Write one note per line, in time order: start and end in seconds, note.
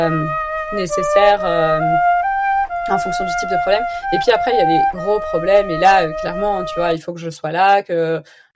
0.00 0.87 D#5
0.88 1.33 D5
1.35 1.79 D#5
1.79 2.22 F5
2.22 2.67 G5
2.69 4.02 F5
4.02 4.24 G5
4.26 4.48 F5
4.49 4.93 G5
4.94 6.95 D#5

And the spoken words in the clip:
nécessaire en fonction du type de problème. Et puis après, il y a des gros problèmes. Et là, euh, clairement, tu vois, il faut que je sois là, que euh,